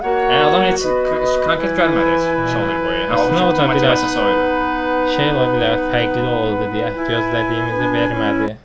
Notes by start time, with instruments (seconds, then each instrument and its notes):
0.00 bassoon A#3, clarinet F#4, oboe C#5, flute F#5
0.79 bassoon B3, oboe B4, flute D#5
1.56 bassoon E3, clarinet E4, flute G#5
3.08 bassoon B3, clarinet D#4, flute F#5
6.93 clarinet E4, bassoon E4, flute G#5
7.69 bassoon B3, clarinet D4
8.10 bassoon C#4, clarinet E4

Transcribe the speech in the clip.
Yəni adam heç k- konkret görmədi heç Eynən. Soldier boyu. Hə, Əslində o o da bütün biraz- motivasiyası o idi. Şey ola bilər, fərqli oldu deyə gözlədiyimizi vermədi.